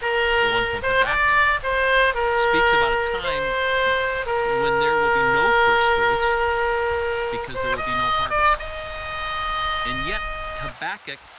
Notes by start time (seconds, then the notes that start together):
0.01 A#4
0.82 C5
1.05 D5
1.63 C5
2.14 A#4
3.23 C5
4.25 A#4
7.54 C5
7.76 D#5
8.29 D5
8.59 D#5